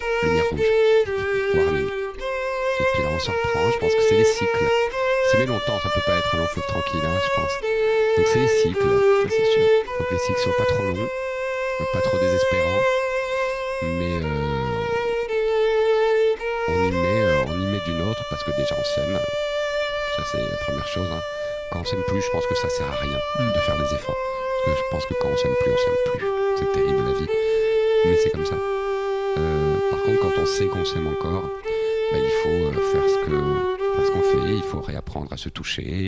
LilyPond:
\new Staff \with { instrumentName = "violin" } { \time 4/4 \tempo 4 = 55 ais'8 a'8 g'4 c''4 ais'8 a'8 | ais'8 c''8 d''4 cis''4 a'4 | g'8 a'8 b'4 c''2~ | c''4 ais'4 a'4 ais'8 c''8 |
d''1 | b'4 d''4 c''4 b'4 | g'4 a'4 g'2~ | g'4 a'4 g'8 fis'8 g'4 | }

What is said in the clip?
lumière rouge. Warning. Et puis là, on se reprend. Je pense que c'est des cycles. C'est mais longtemps, ça peut pas être un long fleuve tranquille, hein, je pense. Donc c'est des cycles. Ça, c'est sûr. Il faut que les cycles soient pas trop longs, pas trop désespérants, mais euh, on- y met, euh, on y met d'une autre parce que déjà on s'aime. Ça c'est la première chose. hein. Quand on s'aime plus, je pense que ça sert à rien Mm. de faire des efforts. Parce que je pense que quand on s'aime plus, on s'aime plus. C'est terrible la vie, mais c'est comme ça. Euh, par contre, quand on sait qu'on s'aime encore, bah, il faut euh, faire ce que faire ce qu'on fait. Il faut réapprendre à se toucher.